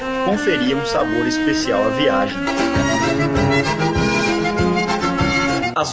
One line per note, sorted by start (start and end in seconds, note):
0.00 0.33 C4
0.34 0.67 D4
0.67 1.00 A#3
1.00 1.63 D#4
1.63 2.30 C4
2.31 2.98 C#4
2.99 3.66 C#3
3.68 5.00 G#3
5.00 5.63 C#4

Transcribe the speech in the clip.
conferia um sabor especial à viagem. As